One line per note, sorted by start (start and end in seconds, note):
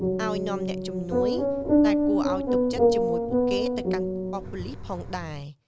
0.00 1.10 F#3
1.11 1.38 B3
1.38 1.65 C#4
1.68 2.22 D4
2.22 2.47 C#4
2.47 2.74 B3
2.78 3.31 A#3
3.31 3.84 B3
3.84 4.39 F#3